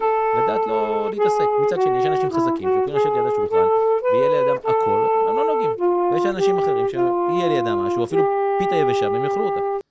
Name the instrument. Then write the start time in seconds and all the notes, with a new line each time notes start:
saxophone
0.00 A4
1.15 G#4
1.73 F#4
2.29 E4
2.60 F#4
2.91 G#4
3.48 A4
4.01 B4
4.63 A4
5.76 F4
6.35 G4
6.91 F4
8.09 G4